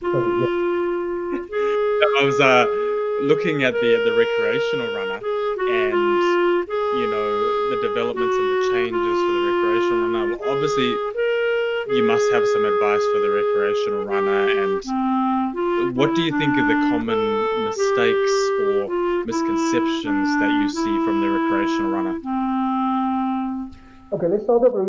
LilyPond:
\new Staff \with { instrumentName = "clarinet" } { \time 4/4 \tempo 4 = 81 f'2 gis'2~ | gis'4 ais'2 gis'8 fis'8 | f'4 gis'2 fis'4 | f'2 gis'4 ais'4 |
gis'2. g'4 | c'4 f'8 e'8 d'4 a'4 | g'4. f'8 e'4 d'4 | e'2 c'2 | }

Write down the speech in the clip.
Sorry. Yeah. I was uh, looking at the the recreational runner and you know the developments and the changes for the recreational runner. Obviously, you must have some advice for the recreational runner. And what do you think are the common mistakes or misconceptions that you see from the recreational runner? Okay, let's start with